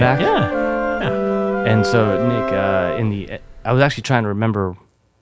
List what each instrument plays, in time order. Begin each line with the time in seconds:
0.00 double bass B3, viola D4, flute D5, clarinet G5
0.50 double bass A3, flute C5, clarinet F5
1.00 double bass G3, viola G4, flute B4, clarinet E5
1.52 clarinet F5
2.01 double bass C4, flute C5, clarinet E5